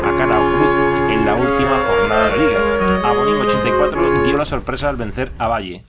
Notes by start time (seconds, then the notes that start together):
0.00 C#3 F4 G#4 C#5
1.38 C#4 G#4 C#5 F5
1.65 C4
1.84 A#3 A#4
2.09 A3 C5 D#5
2.29 A#3 A#4 C#5
2.55 G#3
2.79 F#3 D#5
3.00 G#3 G#4
3.46 C5
3.66 F#4
3.93 C#3 F4 G#4 C#5